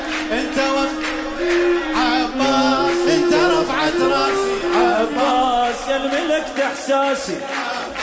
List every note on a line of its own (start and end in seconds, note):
0.00 1.37 D#4
1.38 1.82 F4
1.82 2.27 D#4
2.31 2.77 C4
2.77 3.68 F4
3.69 3.91 D#4
3.91 4.14 F4
4.14 4.60 G4
4.62 4.95 F4
4.95 5.07 D#4
5.08 5.53 D4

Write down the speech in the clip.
أنت وصفك عباس أنت رفعت رأسي. عباس يا الملك إحساسي.